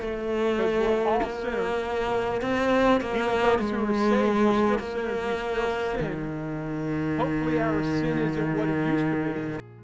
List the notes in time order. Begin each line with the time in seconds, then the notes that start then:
0.00 A3
1.22 A#3
2.41 C4
3.00 A#3
3.58 G#3
4.78 A#3
6.00 D#3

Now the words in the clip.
because we're all sinners. Even those who are saved, we're still sinners. We still sin. Hopefully, our sin isn't what it used to be,